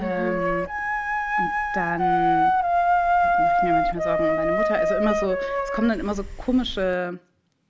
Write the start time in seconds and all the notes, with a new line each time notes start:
0.00 C#5
0.66 G#5
1.98 F#5
2.62 F5
3.96 D#5
5.27 C#5